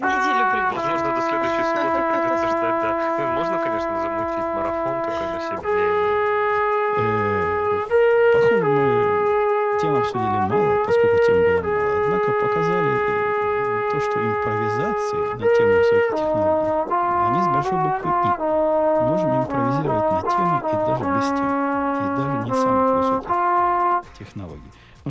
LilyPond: \new Staff \with { instrumentName = "trombone" } { \time 4/4 \tempo 4 = 80 fis'4 e'2.~ | e'2.~ e'8 gis'8~ | gis'2~ gis'8 ais'4 gis'8~ | gis'4. fis'8 gis'8 ais'4 gis'8~ |
gis'1~ | gis'8 ais'4 dis'4 f'4 fis'8 | f'8 dis'4. cis'8 dis'8 f'8 dis'8 | cis'2 c'4 f'4 | }